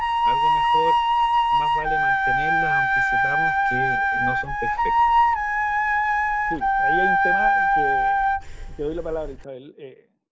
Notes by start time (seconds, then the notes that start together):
0.00 A#5
1.84 G5
4.45 G#5
4.76 A#5
5.35 G#5
6.60 G5